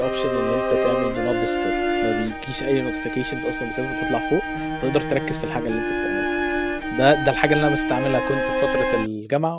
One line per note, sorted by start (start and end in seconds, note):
0.00 1.13 C4
0.00 1.13 G4
0.00 1.72 C5
0.00 1.14 D#5
1.13 2.26 D4
1.13 2.28 F4
1.13 2.27 F5
1.72 7.93 A#4
2.28 4.55 D#4
2.28 5.68 D#4
2.28 5.67 G5
4.55 5.68 D#3
5.67 6.81 D4
5.67 6.79 F4
5.67 6.80 G#5
6.79 9.05 D#4
6.79 7.94 D#4
6.79 7.94 G5
7.93 9.06 C4
7.93 9.06 C5
7.93 9.06 G#5